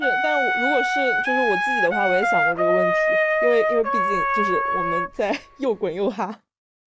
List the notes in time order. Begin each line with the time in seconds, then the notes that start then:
0.00 F#5
1.24 G#5
1.90 F#5
2.22 F5
2.57 D#5
3.83 C#5